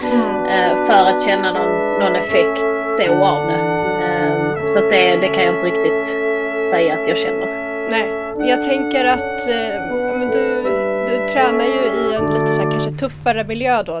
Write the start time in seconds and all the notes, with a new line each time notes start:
0.00 B3 D4 F#4 B4
1.52 G#3 B4 E5
2.27 A3 C#4 A4
3.04 D3 D4 F#5
3.42 E3
3.82 F#3
4.18 D3
4.55 A3 C#4 E5
8.34 D4 F#5
9.14 C#4
9.88 B3 B4
10.28 A3
10.63 G3 E5
11.36 A3 C#4 A4
11.79 G4
12.15 D3 A3 F#4 D5